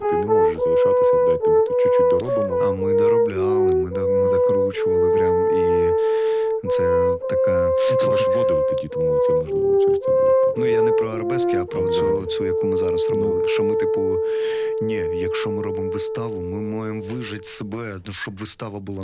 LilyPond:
\new Staff \with { instrumentName = "horn" } { \time 4/4 \tempo 4 = 108 gis'8 a'8 b'4. a'8 b'4 | cis''8 b'8 ais'4 fis'4 b'4~ | b'8 a'2.~ a'8 | b'4 c''2. |
b'4 g'4 c''4 a'4 | f'4 ais'4 a'2~ | a'1~ | a'1 | }